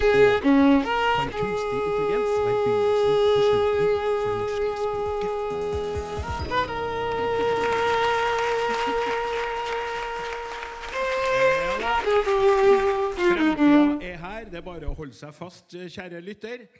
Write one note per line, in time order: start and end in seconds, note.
0.00 0.41 G#4
0.43 0.84 C#4
0.84 1.27 A#4
1.32 6.22 G#4
6.22 6.44 A#4
6.49 6.67 B4
6.67 10.92 A#4
10.92 11.79 C5
11.81 12.03 A#4
12.04 12.25 G#4
12.25 13.12 G4
13.17 13.37 F4
13.37 13.56 D#4
13.56 14.00 D4